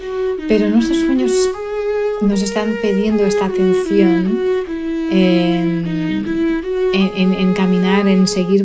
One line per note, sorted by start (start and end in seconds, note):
0.00 0.38 F#4
0.38 0.77 D#4
0.78 1.16 E4
1.16 1.53 F#4
1.53 2.31 G#4
2.31 3.09 A#4
3.10 3.48 G#4
3.48 3.85 F#4
3.85 4.24 E4
4.25 4.64 F#4
4.66 5.83 E4
5.85 6.24 D#4
6.24 6.62 E4
6.62 7.00 F#4
7.00 8.55 G#4